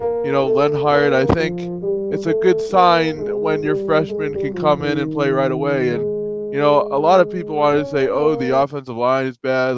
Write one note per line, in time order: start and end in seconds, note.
0.00 0.44 A#3
0.44 0.89 A3
0.91 1.37 A#3
1.37 1.81 F3
1.81 2.25 G3
2.25 2.70 A3
2.71 3.17 A#3
3.17 3.63 G#3
3.63 4.08 G3
4.08 4.30 G#3
4.34 4.53 G3
4.53 4.76 F3
4.79 5.88 D#3
5.88 7.70 G#3
7.73 8.17 C#4
8.17 8.63 A#3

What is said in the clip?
you know Lenhardt, I think it's a good sign when your freshman can come in and play right away. And you know, a lot of people want to say, "Oh, the offensive line is bad;